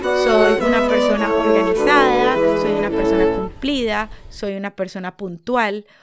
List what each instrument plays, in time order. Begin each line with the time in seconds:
0.00 bassoon B3, viola F#4, horn D5, violin F#5
0.29 bassoon A3, horn C#5
0.58 bassoon G#3, viola B3, horn B4, violin E5
0.88 violin D5
1.16 bassoon A3, viola A3, horn E4, violin C#5
1.74 bassoon D3, horn F#4, violin B4
2.30 bassoon E3, viola G#3, horn E4
2.60 horn D4
2.87 bassoon A2, viola E3, horn C#4, violin A4